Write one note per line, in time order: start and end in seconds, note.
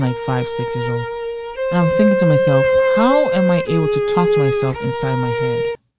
0.00 1.56 A#4
1.56 3.66 C5
3.66 4.71 G#4
4.74 5.75 A#4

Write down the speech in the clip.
like five, six years old. And I'm thinking to myself, how am I able to talk to myself inside my head?